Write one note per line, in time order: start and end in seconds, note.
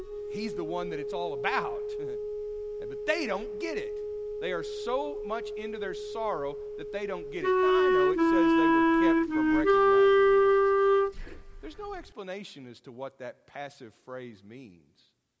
0.00 7.41 G#4
7.41 8.14 F#4
8.14 9.25 E4
9.27 9.63 D#4
9.63 11.11 G4